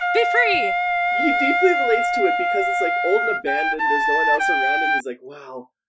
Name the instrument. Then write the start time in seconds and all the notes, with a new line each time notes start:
trumpet
0.00 F5
3.45 G5
3.78 A5
4.39 G5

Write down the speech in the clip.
Be free!" he deeply relates to it because it's like old and abandoned. There's no one else around, and he's like, "Wow,